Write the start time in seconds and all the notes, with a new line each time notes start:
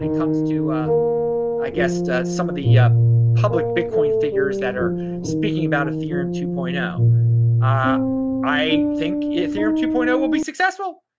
0.00 D#3
0.85 A#3
1.75 F3
2.64 A#2
3.49 A#3
3.90 A3
4.31 G3
4.79 F3
5.24 D#3
6.10 F3
6.96 A#2
7.83 C4
8.68 D4
9.56 D#4